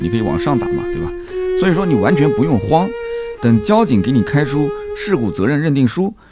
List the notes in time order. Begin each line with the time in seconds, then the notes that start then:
0.00 F4
1.28 F#4
1.69 G#4
2.52 A#4
3.37 G#4